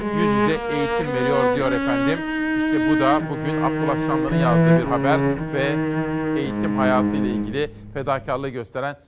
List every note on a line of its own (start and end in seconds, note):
0.00 0.51 G#3
0.51 1.04 A#3
1.04 1.58 B3
1.61 2.15 C#4
2.15 3.20 D#4
3.20 4.28 D#3
4.30 4.83 E3
4.83 5.36 C#3
5.38 6.44 D#3
6.44 7.51 G#2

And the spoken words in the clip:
yüz yüze eğitim veriyor diyor efendim. İşte bu da bugün Abdullah Şanlı'nın yazdığı bir haber ve eğitim hayatı ile ilgili fedakarlığı gösteren